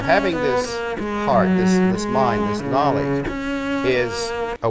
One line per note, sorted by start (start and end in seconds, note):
0.00 0.32 C#4
0.32 0.64 B3
0.64 0.97 A#3
0.99 1.31 G#3
1.31 1.94 F#3
1.94 2.59 G#3
2.59 3.24 C#3
3.28 3.92 C#4
3.92 4.56 A#3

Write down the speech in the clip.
having this heart, this, this mind, this knowledge, is a